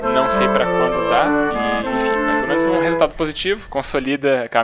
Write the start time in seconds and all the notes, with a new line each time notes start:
0.00 A3 E4 A4 C5
0.31 G3
0.60 F3 A4 D5
0.91 E3 C5
1.22 D3 D4 F#4
1.50 G#3 B3 G#4
1.81 A3 C4 A4 C5
2.13 D4
2.44 E3 E4 B4
2.71 G#4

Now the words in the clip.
não sei para quando dá e enfim, mas pelo menos um resultado positivo, consolida aquela